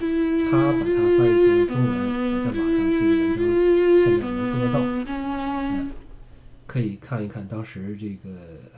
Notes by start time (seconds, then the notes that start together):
0.00 E4
0.85 F4
1.68 B3
2.54 E4
3.38 F4
4.21 B3
5.06 C#4